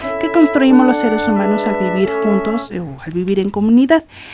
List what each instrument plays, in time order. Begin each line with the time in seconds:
0.00 tuba C#4, trombone E4, horn A4, trumpet E5
0.69 trombone D4, tuba D4, trumpet F#5
1.35 tuba G#3, horn B4, trumpet E5
2.01 tuba A3, trombone C#4, horn A4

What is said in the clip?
que construimos los seres humanos al vivir juntos o al vivir en comunidad.